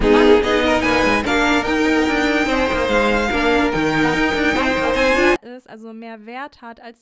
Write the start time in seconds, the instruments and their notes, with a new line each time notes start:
0.00 cello G#3, viola B3, violin D#4 G#4
0.21 cello A#3
0.41 cello B3, viola D#4, violin G#4 D#5
0.65 violin A#4
0.81 cello A#3, violin B4 G#5
1.03 cello G#3
1.24 cello A#3, viola D4, violin A#4 F5
1.64 viola D#4, cello D#4, violin G5
2.08 cello D4
2.46 cello C4, violin C5
2.72 cello A#3
2.88 cello G#3, violin F5
3.30 cello A#3, viola D4, violin A#4
3.71 cello D#3, viola D#4, violin G5
4.13 cello D#4
4.34 cello D4
4.54 cello C4, violin C5
4.77 cello A#3
4.94 cello C4, violin G#5
5.15 cello D4, viola F4